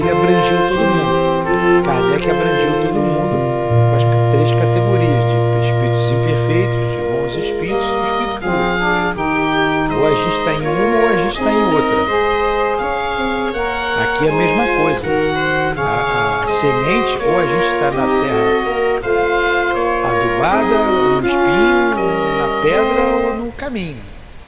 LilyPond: <<
  \new Staff \with { instrumentName = "oboe" } { \time 4/4 \tempo 4 = 82 c''2 a'8 ais'8 c''4 | d''1~ | d''2~ d''8 dis''4 f''8~ | f''8 g''4 dis''4 cis''4 dis''8~ |
dis''4. f''4 fis''4 gis''8~ | gis''8 fis''4 f''4 dis''4 cis''8~ | cis''8 dis''4. f''4 cis''4 | dis''4 f''4 dis''2 | }
  \new Staff \with { instrumentName = "viola" } { \time 4/4 a'4 g'4 f'8 g'8 a'4 | ais'1~ | ais'2.~ ais'8 gis'8~ | gis'8 g'4 c''4 ais'4 gis'8 |
ais'8 c''4 cis''2 c''8~ | c''8 ais'8 c''8 cis''4 c''4 ais'8~ | ais'8 g'8 a'8 ais'8 c''4. ais'8 | gis'8 fis'8 f'4 ais'4 c''4 | }
  \new Staff \with { instrumentName = "saxophone" } { \time 4/4 f'4 c'2 f'4~ | f'1~ | f'2~ f'8 ais4 c'8 | d'8 dis'2 f'4 dis'8~ |
dis'8 gis'2 ais'4 dis'8 | f'8 fis'4 gis'4. fis'8 f'8~ | f'8 dis'8 fis'4 f'2 | dis'4 cis'2 c'4 | }
  \new Staff \with { instrumentName = "tuba" } { \time 4/4 f4 e4 f4. dis8 | d8 c8 ais,2.~ | ais,4. ais8 gis8 g4 f8~ | f8 dis4 gis4 ais4 c'8~ |
c'8 gis4 cis'8 c'8 ais4 gis8~ | gis8 dis4 cis4 gis4 ais8~ | ais8 c'4 ais8 a4 ais4 | c'4 cis'4 g4 a4 | }
>>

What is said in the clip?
ele abrangeu todo mundo. Kardec abrangeu todo mundo com as três categorias de espíritos imperfeitos, os bons espíritos e o espírito puro. Ou a gente está em uma ou a gente está em outra. Aqui é a mesma coisa. A, a semente, ou a gente está na terra adubada, no espinho, na pedra ou no caminho.